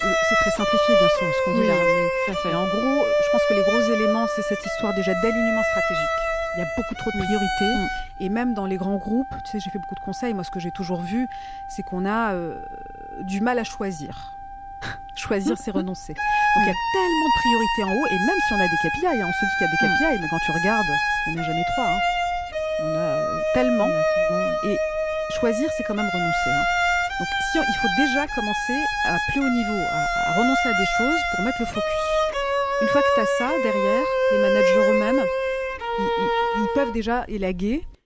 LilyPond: \new Staff \with { instrumentName = "violin" } { \time 4/4 \tempo 4 = 52 e''8 d''8 c''4 d''2 | e''2 fis''4 g''4~ | g''1~ | g''2 gis''8 ais''4 gis''8~ |
gis''8 g''4 gis''4 f''4 dis''8~ | dis''2~ dis''8 f''4 g''8~ | g''8 gis''4 f''2 dis''8 | cis''4 c''2 ais'4 | }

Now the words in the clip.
Euh, c'est très simplifié bien sûr ce qu'on dit là, mais, en gros, je pense que les gros éléments, c'est cette histoire déjà d'alignement stratégique. Il y a beaucoup trop de priorités mm. et même dans les grands groupes, tu sais, j'ai fait beaucoup de conseils. Moi, ce que j'ai toujours vu, c'est qu'on a du mal à choisir. choisir, c'est renoncer. Donc il y a tellement de priorités en haut et même si on a des KPI, hein, on se dit qu'il y a des mm. KPI, mais quand tu regardes, il n'y en a jamais trois. Hein. Il y en a tellement. Il y en a tellement Et choisir, c'est quand même renoncer. Hein. Donc, il faut déjà commencer à plus haut niveau, à, renoncer à des choses pour mettre le focus. Une fois que tu as ça derrière, les managers eux-mêmes, ils, peuvent déjà élaguer